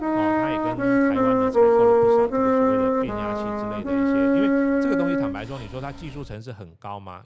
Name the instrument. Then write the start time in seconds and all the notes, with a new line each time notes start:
bassoon
0.00 D#4
0.77 C#4
1.14 C4
1.53 A#3
2.30 C4
3.07 G#3
3.83 C#4